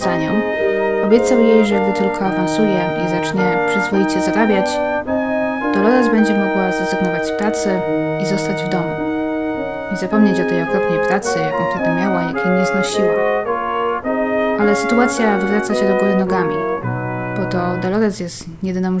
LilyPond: <<
  \new Staff \with { instrumentName = "trumpet" } { \time 4/4 \tempo 4 = 107 dis''2 f''2 | g''2 f''4 g''4~ | g''4 gis''2 g''4~ | g''4 fis''2.~ |
fis''2 gis''2 | fis''8 ais''8 gis''8 fis''8 f''4 dis''4 | cis''4 dis''4 f''4 fis''4 | dis''4 cis''4 b'2 | }
  \new Staff \with { instrumentName = "horn" } { \time 4/4 g'8 gis'8 ais'4 c''4 ais'4~ | ais'1 | d''4 dis''4 ais'2~ | ais'1~ |
ais'2 gis'4 c''4 | cis''4 dis''4 cis''4 c''4 | ais'4 gis'2 fis'4~ | fis'4. e'8 dis'2 | }
  \new Staff \with { instrumentName = "trombone" } { \time 4/4 dis'2. d'4 | dis'2 d'4 dis'4 | d'4 dis'4 f'4 dis'4~ | dis'1~ |
dis'2. gis'4 | fis'8 f'8 dis'4 gis'4. fis'8 | f'4 dis'4 cis'2 | b4 ais4 fis2 | }
  \new Staff \with { instrumentName = "tuba" } { \time 4/4 c'4 g4 gis4 ais4 | dis2 ais4 dis'4 | b4 c'4 d'4 dis'4~ | dis'2 dis2 |
dis'4 cis'4 c'4 gis4 | ais4 c'4 cis'4 gis4 | ais4 c'4 cis'4 ais4 | b4 fis4 b,2 | }
>>